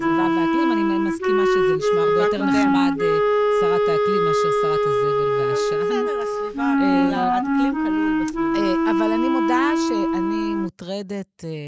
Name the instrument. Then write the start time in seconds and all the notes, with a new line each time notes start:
clarinet
0.00 E4
1.19 F#4
1.78 G#4
2.36 C#4
2.95 G#4
6.53 C#4
7.12 B3
7.42 C#4
7.71 D#4
8.33 E4